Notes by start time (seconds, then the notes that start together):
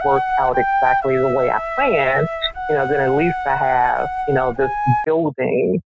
0.00 F#5
0.53 G5
1.01 E5
2.53 F#5
4.56 G#5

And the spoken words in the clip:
work out exactly the way I plan, you know, then at least I have, you know, this building